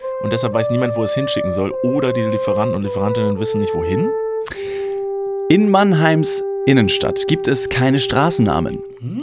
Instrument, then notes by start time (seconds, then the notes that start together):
horn
0.00 C5
0.53 D5
1.68 C5
2.83 B4
3.35 A4
4.53 G4